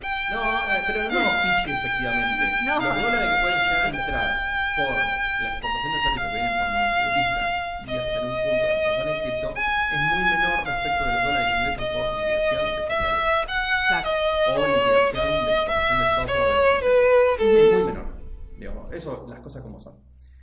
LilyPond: \new Staff \with { instrumentName = "violin" } { \time 4/4 \tempo 4 = 107 g''2 f''4 g''4~ | g''4 f''2 g''4~ | g''2 ais''4 f''4~ | f''2 dis''2~ |
dis''4 gis''2 f''4~ | f''4 dis''2 e''4 | fis''4 dis''4 cis''4 dis''4 | e''4 cis''4 b'4 a'4 | }